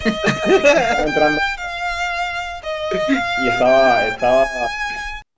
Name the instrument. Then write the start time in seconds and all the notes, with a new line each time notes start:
violin
0.00 D#5
0.79 F5
1.06 G5
1.57 F5
2.63 D#5
3.13 F5
3.64 G5
4.19 G#5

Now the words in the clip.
Estaba entrando. Y estaba, estaba,